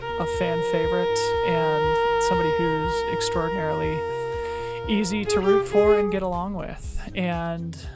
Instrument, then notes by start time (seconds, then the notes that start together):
violin
0.00 A#4
5.25 G#4
5.42 G4
5.71 G#4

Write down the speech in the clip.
a fan favorite and somebody who's extraordinarily easy to root for and get along with. And